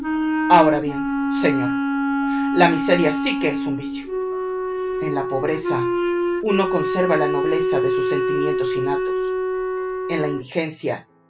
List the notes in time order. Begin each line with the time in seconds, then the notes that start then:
0.00 D#4
0.85 C#4
4.04 F#4
5.62 F4
6.45 F#4